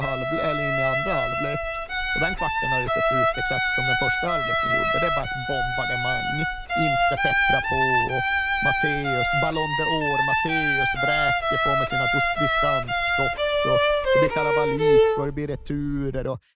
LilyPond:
\new Staff \with { instrumentName = "violin" } { \time 4/4 \tempo 4 = 126 e''1 | fis''4 a''4 e''4 fis''4~ | fis''4 e''2 fis''4~ | fis''2 f''4 g''4 |
a''4 g''2 f''4 | ais''4 a''4 g''4 f''4 | e''4 f''4 e''4 f''4 | d''4. c''8 ais'4 a'4 | }